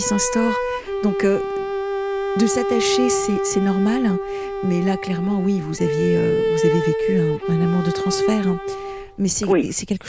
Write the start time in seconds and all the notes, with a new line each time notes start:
0.00 B4
0.86 G4
5.77 A4
7.39 G4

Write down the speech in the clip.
s'instaure. Donc, euh, de s'attacher, c'est c'est normal. Mais là, clairement, oui, vous aviez, euh, vous avez vécu un, un amour de transfert. hein. Mais c'est Oui. c'est quelque